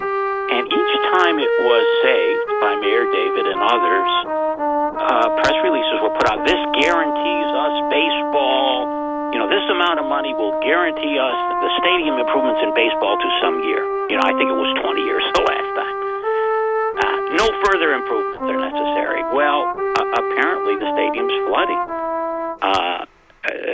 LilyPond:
\new Staff \with { instrumentName = "trombone" } { \time 4/4 \tempo 4 = 85 g'4 gis'4 ais'4. gis'8 | g'4 f'4 dis'8 d'8 dis'4~ | dis'4 d'2.~ | d'2 dis'2 |
f'4 dis'4. f'8 g'4 | c'4 g'2 a'4 | g'2 c'8 d'8 e'8 f'8 | g'4. d'8 g'8 f'8 e'4 | }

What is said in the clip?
and each time it was saved by Mayor David and others, uh, press releases were put out. This guarantees us baseball. You know, this amount of money will guarantee us the stadium improvements in baseball to some year. You know, I think it was 20 years the last time. Uh, no further improvements are necessary. Well, uh, apparently the stadium's flooding. Uh, uh,